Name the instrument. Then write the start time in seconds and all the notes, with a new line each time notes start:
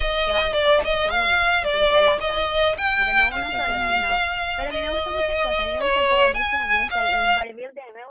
violin
0.00 D#5
0.53 D5
0.84 D#5
1.10 F5
1.64 D5
2.20 D#5
2.77 G5
3.31 F5
4.70 D#5
5.80 C#5
6.34 G#5
6.90 F5